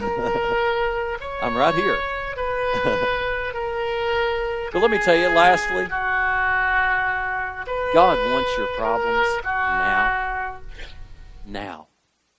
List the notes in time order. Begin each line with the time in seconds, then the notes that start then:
0.00 A#4
1.20 C#5
2.36 B4
3.53 A#4
4.72 G#4
5.89 F#4
7.66 B4
8.83 A#4
9.43 F#4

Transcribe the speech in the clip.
I'm right here. but let me tell you, lastly, God wants your problems now. Now.